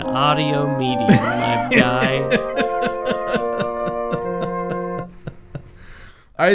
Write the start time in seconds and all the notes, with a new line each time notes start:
0.00 C4 D#4 C5 G#5
0.81 D4 D5 G5
0.87 B3
1.27 F5
1.69 C4 G4 C5 D#5
2.11 A#3
2.53 A3 F4 F5
2.99 D#5
3.36 A#3 A#4 D5
4.22 F3 C5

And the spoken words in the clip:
audio medium, my guy. I